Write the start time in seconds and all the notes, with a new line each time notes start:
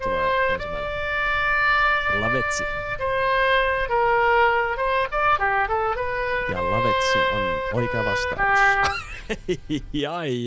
0.00 C5
0.59 D5
2.99 C5
3.89 A#4
4.77 C5
5.11 D5
5.39 G4
5.68 A4
5.96 B4
6.55 C5
7.76 B4
8.37 G4